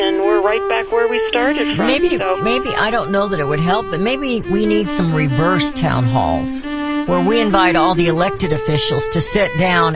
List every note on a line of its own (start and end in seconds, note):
0.00 0.22 E4
0.22 0.43 F4
0.43 0.87 G4
0.91 1.33 A4
1.33 1.76 D4
1.76 1.96 D#4
1.96 2.18 F4
2.21 2.65 G4
2.65 2.87 G#4
2.87 4.41 G4
4.44 4.63 F4
4.63 4.83 E4
4.83 5.06 D4
5.09 5.29 C4
5.29 5.72 D4
5.72 6.60 C4
6.63 7.07 D4
7.07 7.28 C4
7.28 7.49 D4
7.49 7.94 E4
7.94 8.16 F4
8.16 8.38 G4
8.42 9.26 A4
9.26 9.71 B4
9.71 9.92 A4